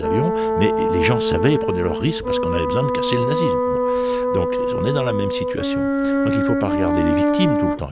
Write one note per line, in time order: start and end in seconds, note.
0.00 2.21 A3
2.21 5.55 B3
5.55 6.65 C#4
6.65 7.76 D4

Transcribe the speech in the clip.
avions, mais les gens savaient et prenaient leurs risques parce qu'on avait besoin de casser le nazisme. Donc, on est dans la même situation. Donc, il ne faut pas regarder les victimes tout le temps.